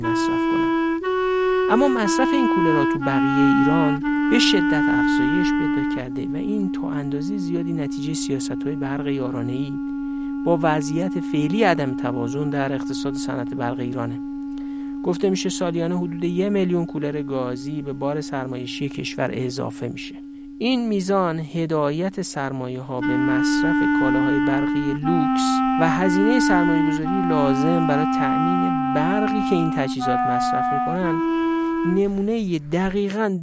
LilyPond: \new Staff \with { instrumentName = "clarinet" } { \time 4/4 \tempo 4 = 60 e'4 fis'4 e'4 cis'4 | d'2 cis'2~ | cis'1~ | cis'1~ |
cis'1~ | cis'2. d'4~ | d'4 c'4 d'4 c'4~ | c'2 b4 e'4 | }